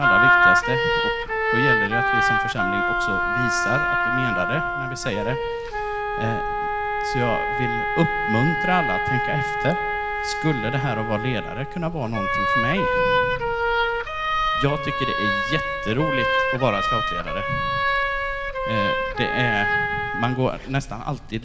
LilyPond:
\new Staff \with { instrumentName = "oboe" } { \time 4/4 \tempo 4 = 94 f'4 ais'4 a'4 g'4 | f'1 | ais'4 gis'2.~ | gis'1~ |
gis'2. cis''4 | b'4 ais'4 dis''4 cis''4~ | cis''4 c''4 dis''4 cis''4~ | cis''4 c''4 gis'2 | }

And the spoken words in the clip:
allra viktigaste och då gäller det att vi som församling också visar att vi menar det när vi säger det. Eh, så jag vill uppmuntra alla att tänka efter. Skulle det här att vara ledare kunna vara någonting för mig? Jag tycker det är jätteroligt att vara scoutledare. Eh, det är, man går nästan alltid